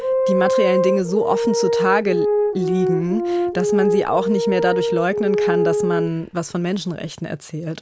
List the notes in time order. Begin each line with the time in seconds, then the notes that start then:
0.00 C5
1.04 A#4
2.04 G#4
2.52 F#4
3.06 F4
3.53 G#4
4.07 A#4
5.09 G#4